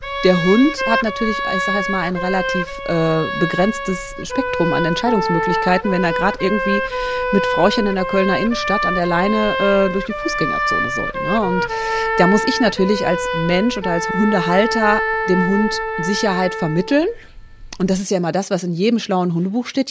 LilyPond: \new Staff \with { instrumentName = "oboe" } { \time 4/4 \tempo 4 = 113 cis''4. c''8 cis''2 | c''4 cis''2. | b'4. a'4. b'4 | c''4 b'2 c''4 |
d''4 c''2 d''4~ | d''4 c''8 ais'8 a'2 | b'2 a'2~ | a'1 | }